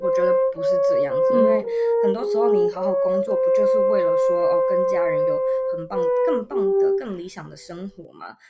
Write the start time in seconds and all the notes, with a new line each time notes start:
0.00 C5
0.55 C#5
1.08 C5
1.63 A#4
2.18 G#4
2.72 C#5
3.26 C5
5.91 B4
6.51 G4